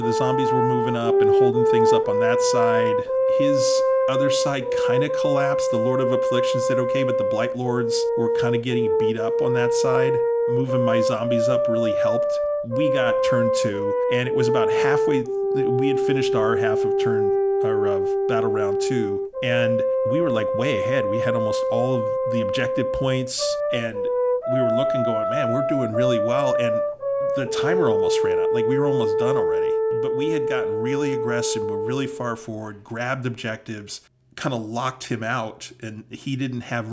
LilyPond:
\new Staff \with { instrumentName = "horn" } { \time 4/4 \tempo 4 = 59 a'4 g'8 a'8 b'4 c''4~ | c''8 b'8 c''2~ c''8 ais'8~ | ais'8 a'8 ais'4. c''8 d''4~ | d''8 c''4 b'8 a'4 g'4~ |
g'2. c''4~ | c''2. d''8 b'8 | e''4. d''4 cis''8 a'4~ | a'1 | }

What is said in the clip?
The zombies were moving up and holding things up on that side. His other side kind of collapsed. The Lord of Afflictions did okay, but the Blight Lords were kind of getting beat up on that side. Moving my zombies up really helped. We got turn two, and it was about halfway. We had finished our half of turn or of battle round two and we were like way ahead. We had almost all of the objective points and we were looking going man we're doing really well and the timer almost ran out. Like we were almost done already. But we had gotten really aggressive. We're really far forward grabbed objectives kind of locked him out and he didn't have